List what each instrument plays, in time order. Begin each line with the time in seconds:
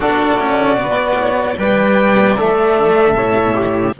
0.00 cello D4, trombone F#4, saxophone A4, violin D5
0.39 cello C#4
0.77 cello B3, saxophone B4
1.19 saxophone C#5
1.57 cello G3, trombone B4, saxophone D5, violin G5
2.36 cello A3, trombone A4, violin E5
3.14 cello A2, saxophone C#5
3.54 trombone G4